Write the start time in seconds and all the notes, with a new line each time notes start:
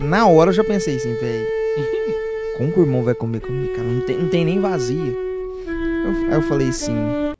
0.00 A4
3.41 F#4
5.65 E4
6.80 D4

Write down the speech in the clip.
Na hora eu já pensei assim, velho. Como que o irmão vai comer comigo, cara? Não tem, não tem nem vazia. Eu- aí eu falei assim,